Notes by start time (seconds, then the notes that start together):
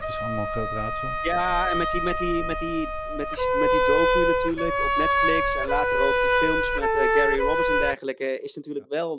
0.00 D#5
3.37 B4
4.57 C#5
5.68 B4
6.81 A4
7.38 B4